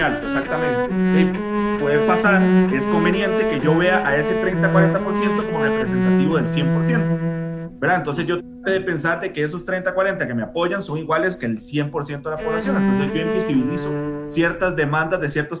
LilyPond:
\new Staff \with { instrumentName = "cello" } { \time 4/4 \tempo 4 = 133 d'8 cis'8 b4 fis4 gis4 | a4 fis4 gis4 a4 | e8 gis8 a4 e4 gis4 | a4 fis4 e2~ |
e4 b2.~ | b1~ | b2.~ b8 a8 | g4 a4 d2 | }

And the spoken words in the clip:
alto, exactamente. De, puede pasar, es conveniente que yo vea a ese 30-40% como representativo del 100%. ¿verdad? Entonces yo de pensar de que esos 30, 40 que me apoyan son iguales que el 100% de la población. Entonces yo invisibilizo ciertas demandas de ciertos